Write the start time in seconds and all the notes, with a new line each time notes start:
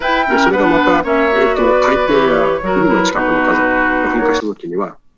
0.00 E4 B4 G5
0.27 C#4 A#4
0.51 B3 D4 B4 F#5
1.03 A#3 C#4 C#5 E5
1.31 F#4
1.55 B3 B4 D5
2.06 E3 G4 C#5
2.62 F#3 F#4 A#4
2.86 E4 B4
3.13 B2 D#4 F#4
4.17 A#3 C#5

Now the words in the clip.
で、それがまた、えっ、と、海底や海の近くの火山が噴火した時には、